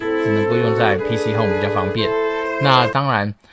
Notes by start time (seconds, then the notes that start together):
0.00 A3 C4 E4 A4
0.50 F#4
0.98 D4 G#4 B4
1.97 E4 A4 C5
2.45 C5